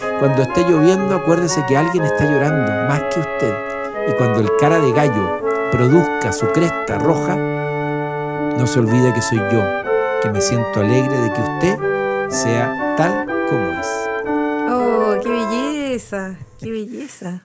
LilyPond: <<
  \new Staff \with { instrumentName = "trumpet" } { \time 4/4 \tempo 4 = 122 gis''2. ais''4 | gis''4 fis''4 e''2 | dis''4 cis''4 d''4 e''4 | fis''4 e''4 fis''2~ |
fis''2 a''4 g''4 | fis''4 g''8 ais''8 a''2 | g''4 a''2 g''4~ | g''4 fis''4 e''8 d''8 c''4 | }
  \new Staff \with { instrumentName = "horn" } { \time 4/4 dis''4 cis''2. | c''8 cis''8 dis''4 cis''2 | b'4 a'4. gis'8 a'4~ | a'1~ |
a'2. d''4 | c''4 d''2~ d''8 c''8 | b'4 e''4 d''8 c''8 b'4 | a'2 b'4 a'4 | }
  \new Staff \with { instrumentName = "trombone" } { \time 4/4 gis'8 dis'8 f'8 fis'8 gis'4 fis'8 f'8 | dis'4 gis'2.~ | gis'8 fis'8 e'4 d'4 cis'4 | d'4 cis'4 d'2~ |
d'2 e'4 g'4 | a'4 g'2 fis'4 | g'2 fis'4 g'4 | e'4 d'4 b4 e'4 | }
  \new Staff \with { instrumentName = "tuba" } { \time 4/4 c'4 cis'4 cis4 fis4 | gis8 ais8 c'4 cis'2 | gis4 a4 b4 a4 | d'4 a4 d2~ |
d4 d'4 cis'4 b4 | a4 g4 d'4 d4 | g4 c'4 d'4 e'4 | cis'4 d'4 gis4 a4 | }
>>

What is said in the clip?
Cuando esté lloviendo, acuérdese que alguien está llorando, más que usted. Y cuando el cara de gallo produzca su cresta roja, no se olvide que soy yo, que me siento alegre de que usted sea tal como es. Oh, qué belleza, qué belleza.